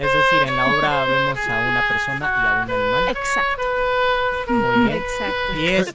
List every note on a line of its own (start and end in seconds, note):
0.02 0.46 C5
0.46 0.90 C#5
0.90 1.34 C5
1.34 2.21 G#4
2.21 2.65 F#4
2.68 3.12 B4
3.14 3.57 C#5
3.57 4.46 B4
4.46 4.90 A#4
4.90 5.80 B4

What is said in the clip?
Es decir, en la obra vemos a una persona y a un animal. Exacto. Muy bien. Exacto. Y es...